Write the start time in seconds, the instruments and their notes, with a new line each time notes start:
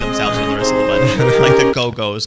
0.00 bassoon G#3, viola C4 G#4, violin D#5
0.30 viola C#4
0.58 bassoon C3, viola D#4, violin C5
0.87 bassoon C#3
1.16 bassoon D#3, viola G4, violin A#4
1.45 viola C#4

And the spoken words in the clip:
themselves from the rest of the bunch, like the Go Go's.